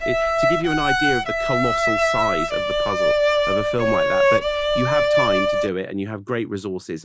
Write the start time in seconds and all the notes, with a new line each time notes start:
0.00 E5
0.63 F#5
1.25 E5
2.50 D5
3.79 C#5
4.41 D5